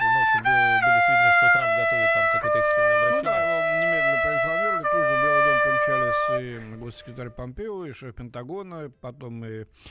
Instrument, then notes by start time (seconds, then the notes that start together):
trumpet
0.00 A5
0.44 G5
0.81 F5
1.61 E5
2.42 D5
3.25 E5
4.83 D5